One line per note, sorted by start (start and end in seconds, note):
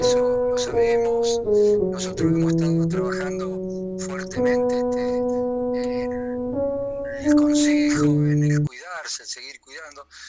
0.00 0.72 B3
0.72 1.45 A#3
1.45 1.79 G#3
1.79 2.15 F#3
2.19 2.91 E3
2.91 4.35 F#3
4.35 6.52 B3
6.52 7.24 C#4
7.24 7.95 D4
7.95 8.67 D3